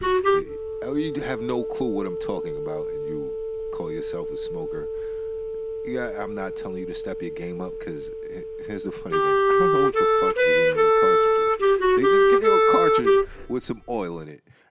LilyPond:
\new Staff \with { instrumentName = "clarinet" } { \time 4/4 \tempo 4 = 145 fis'8 g'8 a'2.~ | a'1~ | a'1~ | a'1~ |
a'1~ | a'2 g'2 | a'4 b'4 a'2 | g'8 fis'8 g'4 a'4. g'8 | }